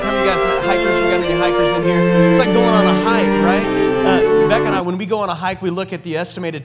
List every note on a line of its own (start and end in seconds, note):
0.00 0.32 C4
0.00 0.60 G4
0.00 0.61 E5
0.07 1.51 C5
0.32 0.61 A#3
0.62 1.22 A3
0.62 2.12 F4
0.62 1.22 F5
1.23 1.82 A#3
1.23 1.82 D5
1.51 1.81 A#4
1.81 2.42 F3
1.81 3.30 A4
1.81 2.42 C5
2.14 2.43 E4
2.43 3.02 F#3
2.43 3.62 D4
2.43 3.02 D5
3.02 3.60 G3
3.02 3.62 A#4
3.30 4.20 G4
3.60 4.20 C3
3.60 3.91 D#4
3.60 4.81 A4
3.91 4.19 C4
4.19 4.81 D3
4.19 4.49 A3
4.19 4.81 F#4
4.51 4.66 D4
4.69 4.81 C4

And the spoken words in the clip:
How many of you guys hikers? We got any hikers in here? It's like going on a hike, right? Uh, Becca and I, when we go on a hike, we look at the estimated